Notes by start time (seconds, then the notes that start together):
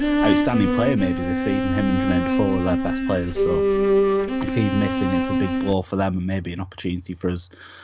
0.00 D4
0.49 B3
0.97 C4
3.35 G3
4.28 C4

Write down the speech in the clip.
outstanding player maybe this season. Him and Jermaine Defoe are their best players. So if he's missing, it's a big blow for them and maybe an opportunity for us